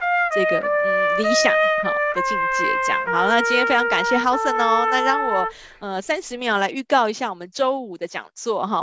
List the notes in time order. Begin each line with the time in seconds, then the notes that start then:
0.00 F5
0.30 D#5
0.62 D5
1.22 D#5
1.83 D5
2.15 C5
3.06 A#4
4.31 A4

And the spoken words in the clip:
这个嗯理想好的境界，这样好。那今天非常感谢 Hudson 哦。那让我呃三十秒来预告一下我们周五的讲座哈。